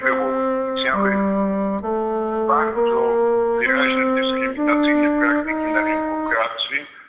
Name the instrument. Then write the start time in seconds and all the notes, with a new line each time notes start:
bassoon
0.00 C4
0.93 G3
1.82 A3
2.74 A#3
3.64 C4
4.56 D4
5.45 D#4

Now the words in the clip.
było. Istniały bardzo wyraźne dyskryminacyjne praktyki na rynku pracy.